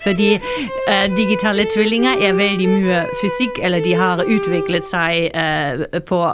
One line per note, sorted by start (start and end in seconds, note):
0.00 0.17 E5
0.17 0.39 A4
0.40 0.62 B4
0.66 1.08 C5
1.08 1.52 B4
1.53 1.96 A4
1.96 2.63 G4
2.63 2.82 A4
2.82 3.71 B4
3.73 4.15 A4
4.15 5.04 G4